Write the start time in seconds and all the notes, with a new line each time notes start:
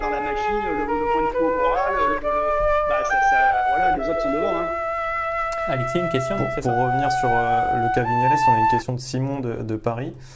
0.00 G#4
0.87 A#4
1.33 B4
1.75 C#5
2.22 D5
3.09 G5
3.52 F#5
3.97 E5
6.63 F#5
8.03 A5